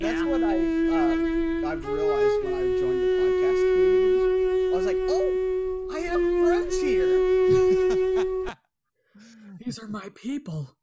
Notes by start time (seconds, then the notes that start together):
0.00 E4
1.83 G#4
2.43 F#4
6.08 F4
6.67 F#4